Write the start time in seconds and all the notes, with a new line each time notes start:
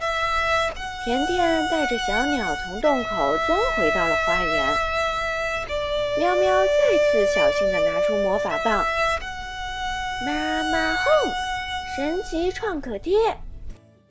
0.00 E5
0.76 F#5
2.83 E5
5.68 D5
8.49 E5
9.21 F#5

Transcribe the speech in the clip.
甜甜带着小鸟从洞口钻回到了花园。喵喵再次小心地拿出魔法棒，妈妈哄，神奇创可贴。